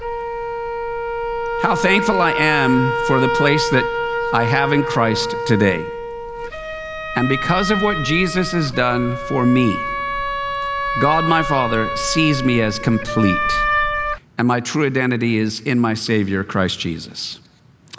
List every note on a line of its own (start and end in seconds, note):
0.00 6.51 A#4
6.51 8.69 D#5
8.72 13.06 C#5
13.06 14.15 D5